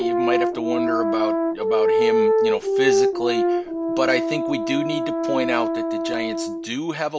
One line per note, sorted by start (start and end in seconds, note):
0.00 0.52 F4
0.54 1.57 E4
1.58 2.61 A4
2.62 3.12 G4
3.12 3.64 F4
3.66 6.73 E4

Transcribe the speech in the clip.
You might have to wonder about about him, you know, physically. But I think we do need to point out that the Giants do have a